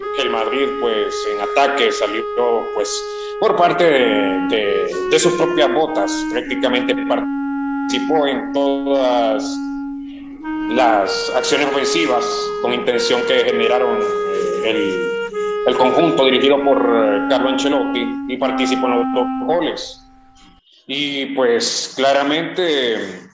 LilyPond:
\new Staff \with { instrumentName = "clarinet" } { \time 4/4 \tempo 4 = 98 gis'1~ | gis'2~ gis'8 cis'4 gis'8 | fis'8 f'4 dis'4 cis'4.~ | cis'1~ |
cis'4 dis'4 ais'4 gis'4~ | gis'4 ais'4 gis'2 | ais'4 gis'2 cis'4~ | cis'2 c'2 | }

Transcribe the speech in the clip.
el Madrid, pues, en ataque salió, pues, por parte de, de, de sus propias botas. Prácticamente participó en todas las acciones ofensivas con intención que generaron eh, el, el, conjunto dirigido por eh, Carlo Ancelotti y participó en los dos goles. Y pues claramente